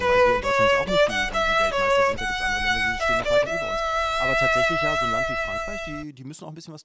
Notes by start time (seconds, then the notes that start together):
0.00 B4
0.42 C#5
0.87 D5
1.09 F#5
1.33 E5
1.71 C#5
2.17 F#5
3.00 E5
3.24 D5
3.46 E5